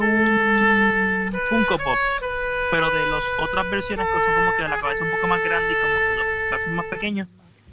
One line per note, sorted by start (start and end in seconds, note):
0.00 1.31 A4
1.33 1.77 B4
1.78 2.21 C#5
2.21 3.96 B4
3.96 4.62 A4
4.65 4.83 G#4
4.83 7.04 A4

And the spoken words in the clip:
un Funko Pop, pero de las otras versiones que son como que la cabeza un poco más grande y como que los brazos más pequeños